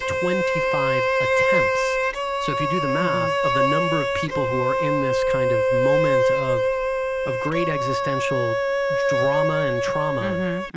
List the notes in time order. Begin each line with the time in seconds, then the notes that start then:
0.00 C5
2.14 C#5
4.30 C5
7.52 C#5